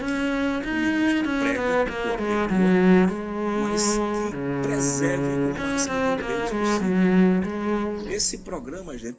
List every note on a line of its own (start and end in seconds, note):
0.00 0.62 C#4
0.64 1.25 D#4
1.25 1.55 C#4
1.55 1.86 B3
1.88 2.18 A#3
2.18 2.49 G#3
2.49 3.08 F#3
3.08 4.32 G#3
4.32 5.56 C#3
5.57 5.87 C#4
5.87 6.18 C4
6.21 6.51 A#3
6.51 6.80 G#3
6.80 7.42 F#3
7.43 8.05 G#3